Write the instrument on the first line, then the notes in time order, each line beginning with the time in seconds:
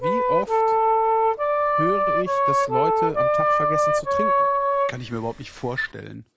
saxophone
0.00 B4
0.47 A4
1.36 D5
2.24 C#5
2.67 A4
3.13 D5
4.03 C#5